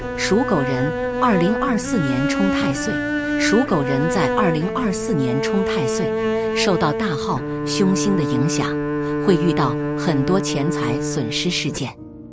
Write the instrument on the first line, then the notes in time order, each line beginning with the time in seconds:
cello
0.00 B3
1.84 C#4
2.74 D4
3.70 B3
4.60 A3
7.35 D3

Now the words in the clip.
属狗人，二零二四年冲太岁。属狗人在二零二四年冲太岁，受到大号凶星的影响，会遇到很多钱财损失事件。